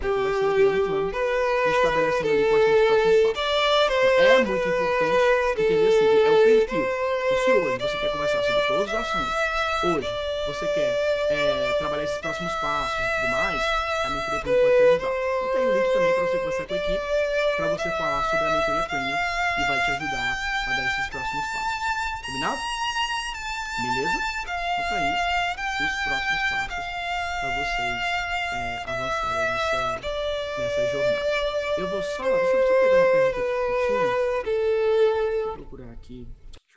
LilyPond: \new Staff \with { instrumentName = "violin" } { \time 4/4 \tempo 4 = 54 g'4 b'4 a'4 d''8 c''8 | b'4 a'4 c''4 d''4 | e''4 d''2 e''4~ | e''4 b'8 c''4. d''4 |
e''4 f''4 g''4 a''4 | ais''4 a''4 f''4 g''4 | f''2 e''4 d''4~ | d''4 c''4 b'4 a'4 | }